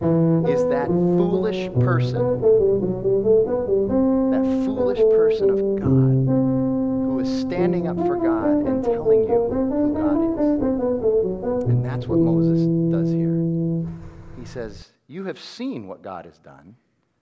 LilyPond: \new Staff \with { instrumentName = "tuba" } { \time 4/4 \tempo 4 = 139 e4 b4 f4 fis4 | b,4 b8 a8 g8 fis8 g8 a8 | b8 g8 c'2 b8 a8~ | a8 g4 c4 c'4.~ |
c'4. f4 f'8 e'8 d'8 | c'8 ais8 a8 ais8 c'8 d'8 dis'16 d'16 e'8 | d'8 c'8 b8 a8 fis8 b8 b,4 | e1 | }